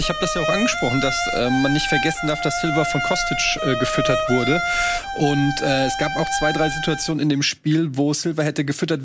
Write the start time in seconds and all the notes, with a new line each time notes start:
0.02 D#5
0.71 F5
1.43 G5
2.16 F5
3.57 D#5
4.28 F5
5.02 G5